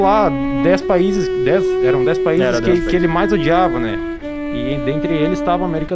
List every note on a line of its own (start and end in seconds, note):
0.00 0.81 C#4
0.81 2.50 F#4
2.50 4.19 E4
4.21 5.89 D4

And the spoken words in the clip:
lá 10 países, 10, eram 10 países Era que, 10 que países. ele mais odiava, né? E dentre eles estava a América